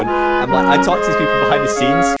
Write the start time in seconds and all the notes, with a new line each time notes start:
0.00 G#3 F4 G#5
0.09 B4
0.46 F#3 C#4 A#4 A#5
0.89 G#3 G#4 C5 D#5
1.75 C#4 C#5 F5